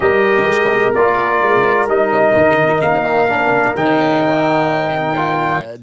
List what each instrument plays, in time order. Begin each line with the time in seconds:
0.00 tuba G3, trombone G4, horn A#4, trumpet D#5
0.46 tuba G#3
0.94 tuba A#3, trombone F4, trumpet D5
1.42 tuba G#3
1.87 tuba G3, trombone D#4, trumpet D#5
2.36 tuba D#3
2.81 tuba A#3, trumpet F5
3.28 trombone D4
3.75 tuba D#3, trombone D#4, trumpet G5
5.16 trombone F4